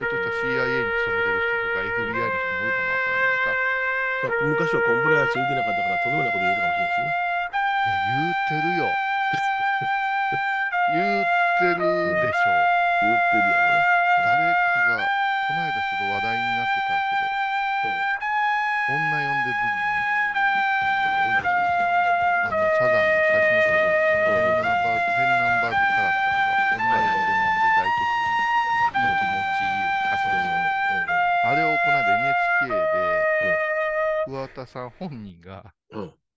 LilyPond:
\new Staff \with { instrumentName = "trumpet" } { \time 4/4 \tempo 4 = 56 ais'2 c''2 | ais'4 f''2 g''4~ | g''2 f''4 dis''8 f''8~ | f''2 g''2~ |
g''4 gis''2 g''4 | f''4 dis''2 f''4 | g''4 a''4 ais''4 g''4~ | g''4 f''4. dis''4. | }